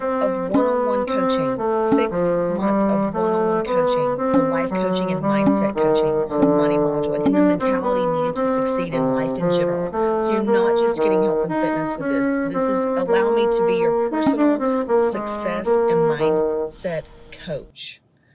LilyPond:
\new Staff \with { instrumentName = "bassoon" } { \time 4/4 \tempo 4 = 115 c'4 b4 c'4 a4 | f4 g4 a4 b4 | c'4 fis4 g4 dis4 | d2 d'8 c'8 b4 |
c'4 c4 f4 a4 | ais4 dis4 dis'4 cis'4 | c'4 ais2 dis'8 d'8 | c'8 ais8 gis4 ais4 dis4 | }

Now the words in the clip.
of one on one coaching, six months of one on one coaching, the life coaching and mindset coaching, the money module, and the mentality needed to succeed in life in general. So you're not just getting health and fitness with this. This is allow me to be your personal success and mindset coach.